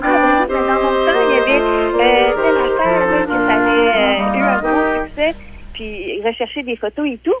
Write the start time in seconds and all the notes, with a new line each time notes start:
0.00 B3 D4 D5 G5
0.47 C4 G4 C5 D#5
1.12 A#3
1.47 A3 F4
1.92 A#3 D5
2.12 G4 A#4
2.26 G#4
2.35 D#3 G4 C5
2.83 F3 F4 A4
3.05 D#4
3.24 A#2 D4 F4 A#4
3.74 A#3
3.93 G#3 C4
4.12 G3 A#3 D#4 D#5
4.39 F4
4.60 D#3 D#4 G4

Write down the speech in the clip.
Ah, ben oui, mais dans mon temps, il y avait euh, telle affaire là, que ça avait euh, eu un gros succès. Puis rechercher des photos et tout.